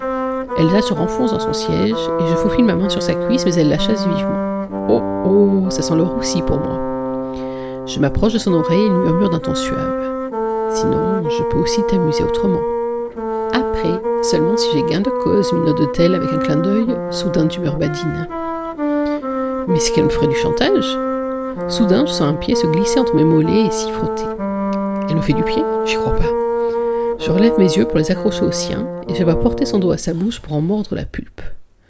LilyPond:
\new Staff \with { instrumentName = "bassoon" } { \time 4/4 \tempo 4 = 64 c'8 b8 a4 e4 f4 | g4 g,4 c2~ | c4 b4 c'4 a4 | ais2 a4 ais4 |
b4 c'4 f4 f'8 e'8 | d'8 c'8 ais4 c'4 f4 | ais4 a4 g4 a4 | ais4 dis4 f4 ais,4 | }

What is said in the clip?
Elsa se renfonce dans son siège et je faufile ma main sur sa cuisse, mais elle la chasse vivement. Oh, oh, ça sent le roussi pour moi. Je m'approche de son oreille et il murmure d'un ton suave. Sinon, je peux aussi t'amuser autrement. Après, seulement si j'ai gain de cause, minaude-t-elle avec un clin d'œil, soudain d'humeur badine. Mais c'est qu'elle me ferait du chantage? Soudain, je sens un pied se glisser entre mes mollets et s'y frotter. Elle me fait du pied? J'y crois pas. Je relève mes yeux pour les accrocher aux siens, et je vais porter son dos à sa bouche pour en mordre la pulpe.